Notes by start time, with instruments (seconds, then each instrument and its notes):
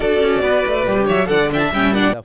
0.00 cello D4, viola F#4, violin A4 D5
0.22 cello C#4
0.42 cello B3, violin B4
0.66 cello A3
0.86 cello G3, viola G4
1.05 cello F#3, violin C#5 E5
1.26 cello D3, viola A4, violin D5 F#5
1.51 viola D4, violin E5 G5
1.59 violin A5
1.71 cello G3, viola C#4, violin G5
1.93 viola D4, violin D5 F#5